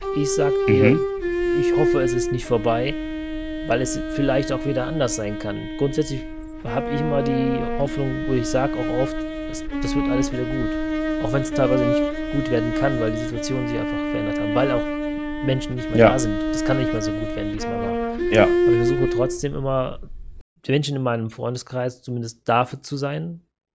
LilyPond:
\new Staff \with { instrumentName = "viola" } { \time 4/4 \tempo 4 = 99 g'2 f'2 | dis'1~ | dis'2. ais4~ | ais4 dis'2. |
cis'4 dis'2 d'4 | dis'2 d'2~ | d'2 dis'2~ | dis'4 ais4 f'2 | }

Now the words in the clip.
Ich sag dir, mhm. ich hoffe, es ist nicht vorbei, weil es vielleicht auch wieder anders sein kann. Grundsätzlich habe ich immer die Hoffnung, oder ich sage auch oft, es, das wird alles wieder gut. Auch wenn es teilweise nicht gut werden kann, weil die Situationen sich einfach verändert haben, weil auch Menschen nicht mehr ja. da sind. Das kann nicht mehr so gut werden, wie es mal war. Ja. Aber ich versuche trotzdem immer, die Menschen in meinem Freundeskreis zumindest dafür zu sein,